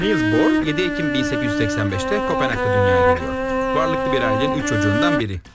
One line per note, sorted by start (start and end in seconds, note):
0.00 0.63 D#4
0.63 1.90 D4
1.90 2.53 C4
2.54 3.17 B3
3.18 4.59 C4
4.60 5.21 D4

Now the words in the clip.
Niels Bohr 7 Ekim 1885'te Kopenhag'da dünyaya geliyor. Varlıklı bir ailenin 3 çocuğundan biri.